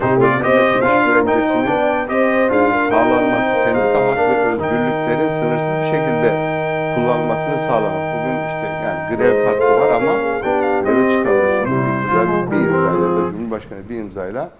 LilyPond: <<
  \new Staff \with { instrumentName = "trumpet" } { \time 4/4 \tempo 4 = 144 c''8 d''8 dis''4 f''4 g''4~ | g''4 dis''4 f''4 g''4~ | g''4 f''2 g''4~ | g''1~ |
g''1~ | g''2 dis''4 f''4~ | f''4 g''8 f''8 dis''4 d''4 | c''2 ais'4 gis'4 | }
  \new Staff \with { instrumentName = "horn" } { \time 4/4 g'4 c''4. ais'4 c''8 | d''4 c''4. ais'4. | c''2 ais'2~ | ais'1~ |
ais'1~ | ais'2 c''2 | ais'8 gis'8 g'2~ g'8 f'8 | e'4 f'4 g'4 f'4 | }
  \new Staff \with { instrumentName = "trombone" } { \time 4/4 dis'8 f'8 g'4 f'4 dis'4 | d'4 g'4 f'4 dis'4~ | dis'2 d'4 dis'4~ | dis'1~ |
dis'1~ | dis'2. f'8 dis'8 | cis'4 d'4 c'4 b4 | g4 f'8 gis8 g8 c'4. | }
  \new Staff \with { instrumentName = "tuba" } { \time 4/4 c4 c'4 d'4 dis'4 | b4 c'4 d'4 dis'8 d'8 | c'8 ais8 gis4 ais4 dis4~ | dis1~ |
dis1~ | dis2 gis4 a4 | ais4 b4 c'4 g4 | c4 f4 e4 f4 | }
>>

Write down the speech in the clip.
önlenmesi, iş güvencesinin e, sağlanması, sendikal hak ve özgürlüklerin sınırsız bir şekilde kullanılmasını sağlamak. Bugün işte yani grev hakkı var ama greve çıkamıyorsunuz. İktidar bir imzayla ya da Cumhurbaşkanı bir imzayla